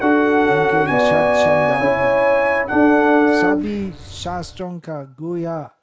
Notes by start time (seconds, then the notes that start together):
0.00 D4 F#4 A4 F#5
0.44 C#4
0.86 B3 D5 G#5
1.79 C#4 E4 C#5
2.67 D4 A4 F#5